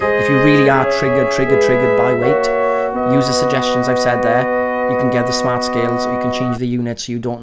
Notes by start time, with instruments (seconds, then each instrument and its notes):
0.00 tuba G#3, trombone G#4, horn C5, trumpet D#5
0.73 tuba C#4, horn C#5, trumpet E5
1.46 tuba G#3, horn B4
2.19 tuba A#3, trombone F#4, horn C#5
2.92 tuba B3, horn B4, trumpet D#5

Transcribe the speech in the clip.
If you really are triggered, triggered, triggered by weight, use the suggestions I've said there you can get the smart scales or you can change the unit so you don't